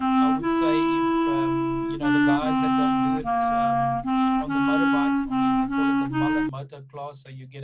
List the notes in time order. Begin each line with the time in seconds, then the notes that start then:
0.00 C4
0.40 E4
2.00 D4
2.41 C4
3.22 A#3
4.03 C4
4.46 C#4
5.27 C4
5.67 C#4
6.09 D#4